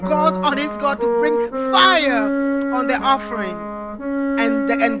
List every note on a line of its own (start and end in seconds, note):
0.00 0.50 F#3
0.50 0.97 G#3
0.97 1.47 A#3
1.50 1.98 C4
1.98 2.98 C#4
2.98 3.98 G#3
3.98 4.98 C#4